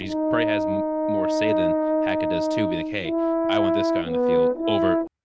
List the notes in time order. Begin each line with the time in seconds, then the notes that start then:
0.00 D#4
3.03 E4
4.04 B3
4.54 E4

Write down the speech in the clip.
He's probably has m- more say than Hackett does too. Being like, hey, I want this guy on the field over